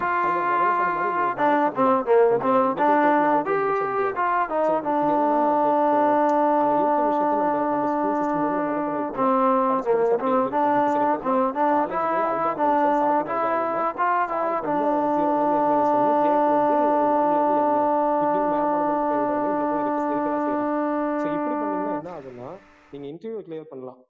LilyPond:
\new Staff \with { instrumentName = "trombone" } { \time 4/4 \tempo 4 = 87 f'2 d'8 c'8 ais8 c'8 | d'4 g'4 f'8 dis'8 d'4~ | d'1~ | d'4~ d'16 c'4 ais8 c'8 d'8.~ |
d'16 c'8 d'8 e'4 d'4 e'8.~ | e'16 f'8 e'8 d'2~ d'8.~ | d'1~ | d'1 | }